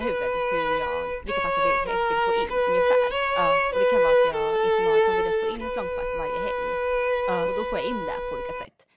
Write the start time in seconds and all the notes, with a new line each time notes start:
0.00 B4
1.27 C#5
1.86 A#4
2.49 B4
3.10 C#5
3.72 B4
4.32 A4
5.60 B4